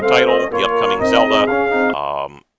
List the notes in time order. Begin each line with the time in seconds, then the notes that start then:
0.00 A3 C4 C5 F5
0.27 D#5
0.49 A#3 F4 A#4 C#5
0.98 C4 D#4 D#5
1.22 G#4
1.47 C#4 F5
1.70 C4 D#4